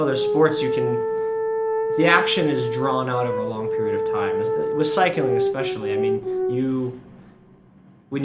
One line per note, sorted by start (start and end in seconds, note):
0.00 0.44 G#4
0.44 3.09 A4
3.09 3.54 B4
3.55 5.11 A4
5.12 5.56 G4
5.56 5.78 F#4
5.79 6.22 G4
6.22 6.66 F#4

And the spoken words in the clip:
other sports, you can the action is drawn out over a long period of time. With cycling, especially, I mean, you when